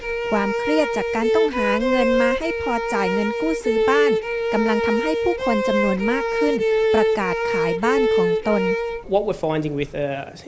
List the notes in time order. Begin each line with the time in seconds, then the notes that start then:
0.00 A#4
1.21 A4
1.52 B4
1.79 C5
2.41 A#4
3.63 A4
4.21 A#4
5.37 C5
5.99 A#4
6.58 A4
7.19 A#4
7.82 A4
8.43 A#4